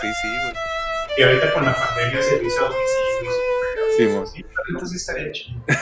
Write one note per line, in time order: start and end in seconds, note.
0.00 0.54 F5
0.54 1.07 E5
1.08 1.61 D5
1.61 2.13 E5
2.13 2.40 C5
2.44 2.70 B4
2.70 3.23 C5
3.23 3.75 B4
3.75 4.29 A4